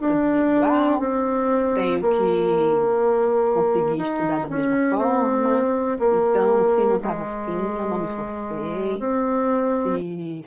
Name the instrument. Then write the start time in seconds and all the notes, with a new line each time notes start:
bassoon
0.00 D4
1.00 C4
2.01 A#3
3.97 D#4
4.49 C#4
4.98 C4
5.99 A#3
7.02 G#3
8.99 C4